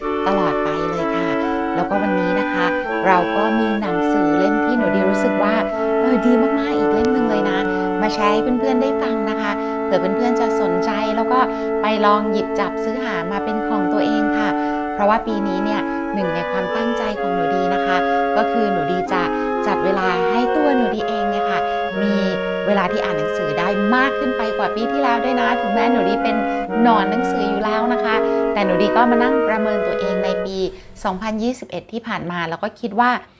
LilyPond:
<<
  \new Staff \with { instrumentName = "flute" } { \time 4/4 \tempo 4 = 63 d''4 e''8 fis''8 g''2 | fis''4 e''2 fis''4~ | fis''4 e''2.~ | e''2 fis''2 |
gis''2 f''2 | gis''4 fis''4 f''4 dis''4~ | dis''2 f''2 | fis''4 e''4 dis''4 e''8 dis''8 | }
  \new Staff \with { instrumentName = "clarinet" } { \time 4/4 a'2 b'4 cis''4 | a'4 b'4 a'2~ | a'1~ | a'1~ |
a'4 d''4 cis''2 | gis'4 ais'8 c''8 cis''2 | c''2 cis''4. b'8 | ais'4 gis'4 fis'8 gis'16 ais'16 b'4 | }
  \new Staff \with { instrumentName = "clarinet" } { \time 4/4 fis'4 e'4 d'4 e'4 | d'2 cis'4 d'4~ | d'4 cis'2.~ | cis'2 d'2 |
e'4 b'8 a'8 gis'2 | dis'8 f'8 fis'4 gis'4 ais'4 | gis'2. cis'4 | dis'8 cis'8 b8 cis'8 dis'4 gis'4 | }
  \new Staff \with { instrumentName = "bassoon" } { \time 4/4 d'4 cis'4 b4 a4 | d'4 g4 a4 d8 e8 | fis8 d8 a2.~ | a2 d'2 |
cis'4 b4 cis'2 | c'4 ais4 gis4 fis4 | gis2 cis'8 b8 ais8 gis8 | fis4 gis8 ais8 b8 ais8 gis8 fis8 | }
>>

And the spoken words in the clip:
ตลอดไปเลยค่ะแล้วก็วันนี้นะคะเราก็มีหนังสือเล่มที่หนูดีรู้สึกว่าเออดีมากๆอีกเล่มหนึ่งเลยนะมาแชร์ให้เพื่อนๆได้ฟังนะคะเผื่อเพื่อนๆจะสนใจแล้วก็ไปลองหยิบจับซื้อหามาเป็นของตัวเองค่ะเพราะว่าปีนี้เนี่ยหนึ่งในความตั้งใจของหนูดีนะคะก็คือหนูดีจะจัดเวลาให้ตัวหนูดีเองเนี่ยค่ะมีเวลาที่อ่านหนังสือได้มากขึ้นไปกว่าปีที่แล้วด้วยนะ ถึงแม้หนูดีเป็นหนอนหนังสืออยู่แล้วนะคะแต่หนูดีก็มานั่งประเมินตัวเองในปี 2021 ที่ผ่านมาแล้วก็คิดว่า